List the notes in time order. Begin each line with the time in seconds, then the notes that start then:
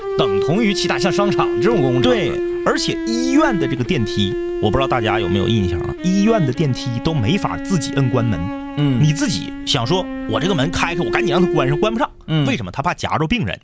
0.00 G4
0.54 F4
2.70 E4
3.85 F4
5.98 D#4
6.54 C#4
9.82 C4
10.90 F4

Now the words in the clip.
等同于其他像商场这种公共场合。对，而且医院的这个电梯，我不知道大家有没有印象啊？医院的电梯都没法自己摁关门，嗯，你自己想说，我这个门开开，我赶紧让它关上，关不上。嗯为什么？他怕夹着病人。